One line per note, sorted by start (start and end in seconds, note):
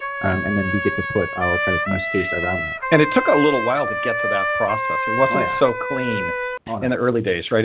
0.00 1.40 C#5
1.40 1.85 D5
1.85 2.79 E5
2.81 3.75 C5
3.75 4.68 D5
4.68 5.62 C5
5.64 6.58 B4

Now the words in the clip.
um, and then we get to put our kind of use case around that. And it took a little while to get to that process. It wasn't Oh, yeah. so clean. In the early days, right?